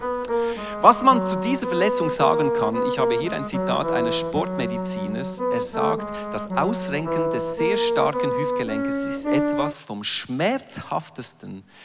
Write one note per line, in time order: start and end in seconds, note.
0.00 0.26 B3
0.27 0.54 A#3
0.56 1.09 G#3
1.09 1.61 F#3
1.61 2.15 B3
2.18 2.72 A#3
2.72 2.96 B3
2.96 3.23 A#3
3.23 3.50 G#3
3.52 3.79 F#3
3.80 4.33 E3
4.33 5.37 F#3
5.37 5.64 B3
5.72 5.96 A3
5.96 6.48 G#3
6.48 7.02 F#3
7.03 7.56 E3
7.56 8.10 A#3
8.11 8.65 B3
8.65 9.19 C#4
9.23 9.73 D4